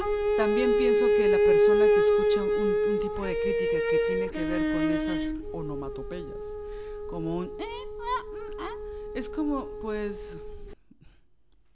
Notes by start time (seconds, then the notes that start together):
0.00 G#4
3.22 A#4
4.33 D#4
5.39 G#4